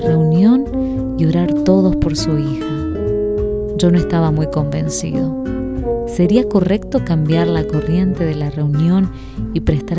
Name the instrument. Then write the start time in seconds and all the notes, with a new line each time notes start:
tuba
0.00 A#3
0.71 C4
1.43 D4
2.17 D#4
2.93 G#3
4.38 C#4
5.12 C4
5.82 A#3
6.22 G#3
6.54 F#3
7.32 G#3
8.04 C#3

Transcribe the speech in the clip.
reunión y orar todos por su hija. Yo no estaba muy convencido. ¿Sería correcto cambiar la corriente de la reunión y prestar